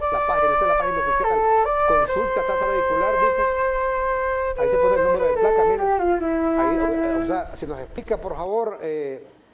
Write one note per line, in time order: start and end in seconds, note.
0.00 0.82 D5
0.82 1.23 C#5
1.23 1.65 A4
1.65 2.06 D5
2.07 4.56 C5
4.56 4.96 B4
4.96 5.16 C5
5.18 5.35 B4
5.35 5.77 A4
5.77 5.98 G4
5.98 6.19 F4
6.20 7.44 E4